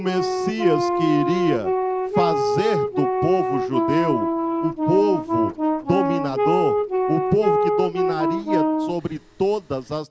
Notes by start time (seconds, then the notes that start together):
0.00 F#4
0.53 F4
1.59 F#4
2.10 G#4
2.90 F#4
3.68 E4
4.74 D#4
5.25 E4
5.55 D#4
5.83 C#4
6.33 G#4
6.86 F#4
7.37 G#4
7.91 F#4
8.15 E4
8.43 D#4